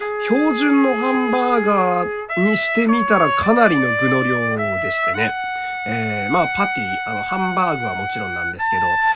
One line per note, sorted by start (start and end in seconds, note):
0.00 2.28 G#4
2.29 2.86 E5
2.87 3.42 C#5
3.42 4.57 D5
4.57 5.14 E5
5.14 8.57 F#5
8.57 9.15 A5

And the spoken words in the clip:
標準のハンバーガーにしてみたらかなりの具の量でしてね。えー、まあ、パティ、あの、ハンバーグはもちろんなんですけど、